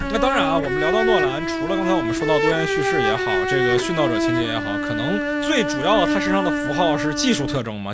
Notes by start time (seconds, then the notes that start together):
0.00 C#4
0.65 F#4
1.27 E4
2.20 A4
2.53 G4
3.15 F#4
3.80 E4
4.43 D4